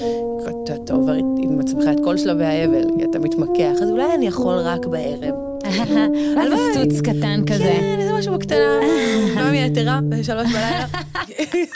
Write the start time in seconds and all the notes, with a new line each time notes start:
0.00 A#3
0.90 C4
1.74 D4
2.62 E4
3.46 F4
4.36 B3
5.25 C#4
5.87 D4
6.76 D3
7.61 G3
8.50 A3
9.36 D3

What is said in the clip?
אתה, אתה עובר עם עצמך את כל שלבי האבל, אתה מתמקח, אז אולי אני יכול רק בערב, כאילו, פצוץ קטן כזה. כן, איזה משהו בקטנה, מאמי יתרה, בשלוש בלילה.